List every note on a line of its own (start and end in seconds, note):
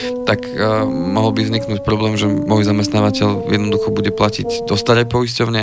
0.00 0.73 B3
0.76 1.49 C4
1.51 2.22 C#4
2.22 2.95 D4
2.96 3.33 C4
3.33 3.65 A#3
3.65 4.38 A3
4.43 5.17 A#3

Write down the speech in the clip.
tak uh, mohol by vzniknúť problém, že môj zamestnávateľ jednoducho bude platiť do starej poisťovne